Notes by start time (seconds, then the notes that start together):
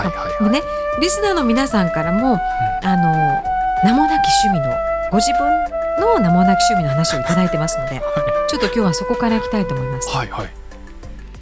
0.00 D5
1.70 E5
2.23 F#5
2.84 G5
3.42 F#5
3.96 G5
4.53 E5
5.11 F5
5.70 E5
6.26 F5
6.80 E5
7.99 D5
8.54 B4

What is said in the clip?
はいはいはい。でねリスナーの皆さんからも、あの名もなき趣味のご自分の名もなき趣味の話をいただいてますので、 はい。ちょっと今日はそこからいきたいと思います。はいはい